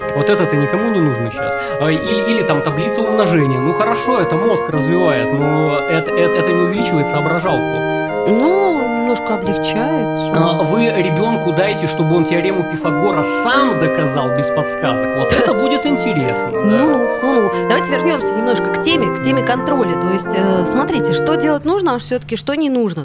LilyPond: <<
  \new Staff \with { instrumentName = "trumpet" } { \time 4/4 \tempo 4 = 89 dis''2 f''8 dis''4.~ | dis''4 cis''2 dis''4 | f''4 dis''4 f''4 g''4 | f''2 g''2~ |
g''2. f''4 | dis''4 d''4 dis''4 f''4~ | f''8 dis''8 d''4 c''4 ais'4 | c''4 a'4 f'4 ais'4 | }
  \new Staff \with { instrumentName = "horn" } { \time 4/4 c''2 cis''2 | c''4 gis'4 ais'4 gis'4~ | gis'2. g'4 | c''4 ais'2.~ |
ais'2. b'4 | c''4 d''4 c''4. a'8 | ais'8 c''4 ais'4 a'8 g'4~ | g'8 e'8 f'4 c'4 f'4 | }
  \new Staff \with { instrumentName = "trombone" } { \time 4/4 gis'2. ais'4 | gis'8 fis'8 f'2 dis'4 | cis'4 c'4 d'4 dis'4~ | dis'4 d'4 dis'2~ |
dis'2. f'4 | g'2. f'8 dis'8 | d'8 c'8 d'16 dis'16 f'4 dis'8 d'4 | c'2 a4 ais4 | }
  \new Staff \with { instrumentName = "tuba" } { \time 4/4 gis2 cis'4 fis4 | gis4 cis4 ais4 c'4 | cis'4 gis4 f4 dis4 | gis4 ais4 dis2~ |
dis2 dis'4 d'4 | c'4 b4 c'8 ais8 a8 f8 | g8 a8 ais4 f4 g8 f8 | e8 c8 f4. dis8 d4 | }
>>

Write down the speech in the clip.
Вот это-то никому не нужно сейчас. Или, или там таблица умножения. Ну хорошо, это мозг развивает, но это, это, это не увеличивает соображалку. Ну, немножко облегчает. А, Вы ребенку дайте, чтобы он теорему Пифагора сам доказал без подсказок. Вот это будет интересно. да. Ну-ну, ну-ну. Давайте вернемся немножко к теме, к теме контроля. То есть, э, смотрите, что делать нужно, а все-таки что не нужно.